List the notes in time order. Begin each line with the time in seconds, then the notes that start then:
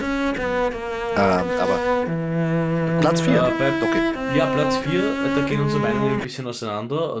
0.00 C#4
0.37 B3
0.72 A#3
1.39 B3
2.06 E3
3.46 E4
4.14 C4
4.84 C#4
5.50 G#3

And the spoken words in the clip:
Mhm. Ähm, aber Gut, Platz 4, äh, okay. Ja, Platz 4, äh, da gehen unsere Meinungen ein bisschen auseinander.